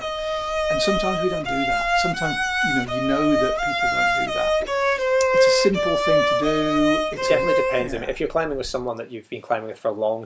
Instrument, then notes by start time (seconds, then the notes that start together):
violin
0.00 D#5
1.44 F5
2.14 F#5
2.88 D#5
3.58 F5
4.26 D#5
4.66 C#5
4.98 C5
5.74 D5
6.42 D#5
7.17 C5